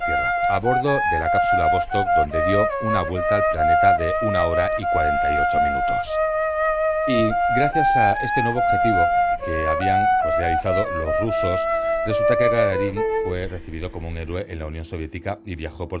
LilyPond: \new Staff \with { instrumentName = "flute" } { \time 4/4 \tempo 4 = 144 f''4. fis''8 gis''4 f''4~ | f''8 fis''8 f''8 dis''4 cis''4 dis''8~ | dis''8 f''4 dis''2 f''8~ | f''2~ f''8 dis''4.~ |
dis''4. f''4 g''4 gis''8~ | gis''8 f''2 cis''4 fis''8~ | fis''8 e''8 fis''8 e''8 cis''8 dis''8 e''4~ | e''4 d''4. b'8 a'4 | }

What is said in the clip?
Tierra, a bordo de la cápsula Vostok donde dio una vuelta al planeta de una hora y 48 minutos. Y gracias a este nuevo objetivo que habían pues, realizado los rusos, resulta que Gagarin fue recibido como un héroe en la Unión Soviética y viajó por